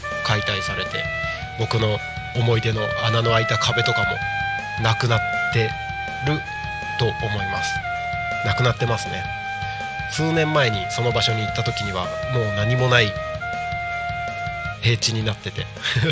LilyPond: \new Staff \with { instrumentName = "trumpet" } { \time 4/4 \tempo 4 = 130 d''2 e''4 fis''4~ | fis''2 d''4 e''4 | f''4 g''4 gis''8 g''8 f''4 | g''2 gis''2 |
g''4 f''2 g''4~ | g''2 fis''4 f''4~ | f''2 dis''2~ | dis''4 f''2. | }